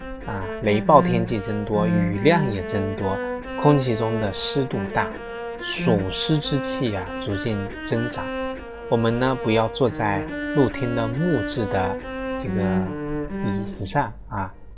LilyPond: \new Staff \with { instrumentName = "cello" } { \time 4/4 \tempo 4 = 140 c'8 ais8 a8 g8 f4 ais4 | f4 g4 a4 b4 | c'4 a4 ais4 g8 a8 | ais4 f'8 f8 ais4 c'4 |
ais8 c'8 d'8 ais8 dis'8 d'8 c'4 | ais2. dis4 | d'4 cis'4 d'4 b4 | c'4 fis4 d4 g4 | }